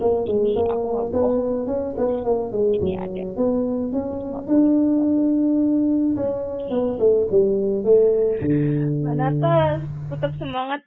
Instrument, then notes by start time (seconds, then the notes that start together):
tuba
0.00 A#3
0.27 G#3
0.55 A#3
1.13 B3
1.66 C#4
1.97 B3
2.24 A#3
2.52 G#3
2.80 F#3
3.36 B3
3.92 C#4
4.47 D4
6.16 C#4
6.70 B3
6.99 A3
7.31 G3
7.84 A3
8.40 D3